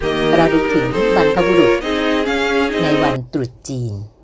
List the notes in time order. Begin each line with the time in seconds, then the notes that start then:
0.00 D#3 A#3 G4 D#5
0.43 D#4 A#4
0.67 D4
0.91 C4 A4 C5
1.35 A#3 F4 A#4 C#5
1.80 C4 D#4 G#4 D#5
2.23 C#4 F5
2.68 C4 D#4 D#5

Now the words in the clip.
ระลึกถึงบรรพบุรุษในวันตรุษจีน